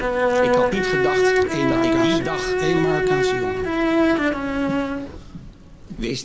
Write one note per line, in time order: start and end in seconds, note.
0.00 0.72 B3
0.73 1.45 F#4
1.47 2.19 E4
2.21 3.64 F#4
3.64 4.17 E4
4.17 4.33 D4
4.33 5.05 C#4